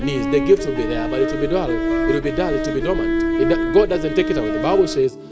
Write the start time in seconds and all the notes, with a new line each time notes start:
0.00 C#4
0.57 D#4
1.66 E4
2.23 D#4
2.80 E4
3.88 D#4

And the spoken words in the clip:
knees, the gift will be there, but it will be dull. It will be dull. It will be dormant. It, God doesn't take it away. The Bible says,